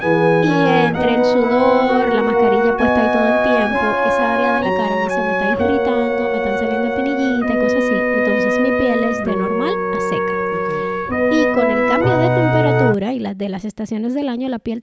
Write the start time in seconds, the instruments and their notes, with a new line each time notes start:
0.00 tuba E3, trombone B3, horn G#4, trumpet G#5
0.46 trombone C#4, horn A#4
0.93 tuba B3, trombone D#4, horn B4, trumpet F#5
1.42 trombone E4
1.86 trombone F#4, horn A#4
2.33 tuba A#3
2.77 tuba B3, horn D#5, trumpet G#5
3.70 tuba C#4, trombone F4, horn C#5
4.62 tuba F#3, trombone F#4, trumpet A#5
5.09 trumpet G#5
5.59 tuba A#3, trumpet F#5
7.41 tuba B3, horn B4, trumpet D#5
9.23 tuba F#3, horn A#4, trumpet C#5
11.08 tuba B3, horn B4, trumpet D#5
11.55 trombone E4, trumpet E5
12.01 tuba B2, trombone D#4, trumpet F#5
12.49 horn A4